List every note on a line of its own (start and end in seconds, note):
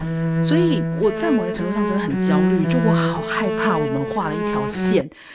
0.00 1.03 E3
1.03 1.55 A3
1.58 2.10 G#3
2.12 2.63 F#3
2.63 3.16 E3
3.16 4.21 A3
4.21 4.73 G#3
4.74 5.00 F#3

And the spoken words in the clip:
所以我在某个程度上真的很焦虑，就我好害怕我们画了一条线，